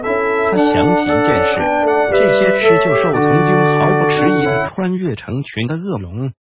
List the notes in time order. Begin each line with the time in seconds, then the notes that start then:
0.00 C#4 E4 A4 E5
0.53 D4 F#5
1.03 A4 D5
1.33 C#4
1.56 B3 D4 G5
1.81 A3 F#5
2.09 G3 B4 E5
2.60 A3 A4 C#5
2.90 G4
3.09 D3 F#4 A4 D5
4.16 D4 F#5
4.43 C#4 E4